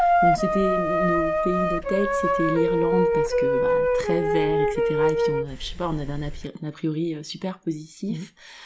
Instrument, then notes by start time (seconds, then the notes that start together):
flute
0.00 F5
0.36 D#5
1.83 C#5
2.55 A#4
3.30 B4
4.03 G#4
4.75 A#4